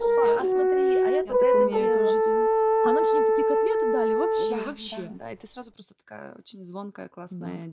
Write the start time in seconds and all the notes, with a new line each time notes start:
0.00 A#4
0.40 F#4
1.30 B4
1.72 A4